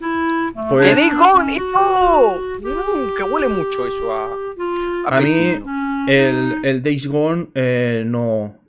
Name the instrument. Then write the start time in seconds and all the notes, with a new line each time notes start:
clarinet
0.00 E4
0.54 A3
0.77 D4
1.33 C#4
1.56 F#4
2.61 G4
4.56 F4
5.09 D#4
5.62 C#4
6.14 D#4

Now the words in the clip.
Pues... Que Days Gone, eso. Mm, que huele mucho eso a. A, mí, el, el, Days Gone eh, no.